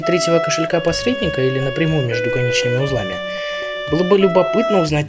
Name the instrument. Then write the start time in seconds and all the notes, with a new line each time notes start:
clarinet
0.01 E5
0.70 C#5
2.10 B4
2.79 D5
4.19 E5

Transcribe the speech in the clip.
третьего кошелька посредника или напрямую между конечными узлами? Было бы любопытно узнать